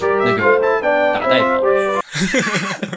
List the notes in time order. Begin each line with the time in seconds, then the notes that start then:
0.00 G3 G4 A#4 D5
0.19 E5
0.38 A3 F4 C5 F5
0.61 E4 A5
0.81 B3 D4 D5 G5
1.19 C4 E4 C5 E5
1.39 F4
1.61 G3 G4 D5
1.85 B4
1.94 F4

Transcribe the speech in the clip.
那个打带跑哎